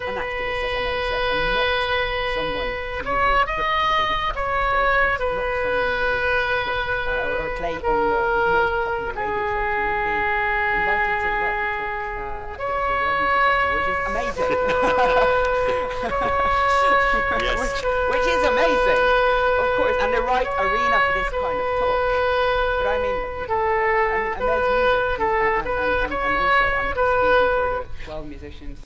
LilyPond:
\new Staff \with { instrumentName = "oboe" } { \time 4/4 \tempo 4 = 69 b'2.~ b'8 cis''8 | dis''4 cis''4 b'2~ | b'4 ais'4. gis'4.~ | gis'2~ gis'8 cis''4.~ |
cis''8 b'2 cis''4.~ | cis''8 b'2. cis''8~ | cis''8 b'2~ b'8 a'4 | b'4 a'8 b'8 cis''4 b'4 | }